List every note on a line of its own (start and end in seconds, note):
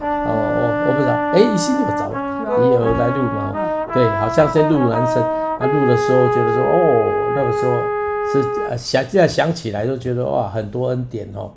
0.00 2.09 D4
2.12 2.47 C#4
2.47 2.82 B3
2.83 3.53 C#4
3.53 3.88 D#4
3.88 4.56 E4
4.56 4.73 D#4
4.74 4.91 C#4
4.92 5.60 D#4
5.60 8.74 G#4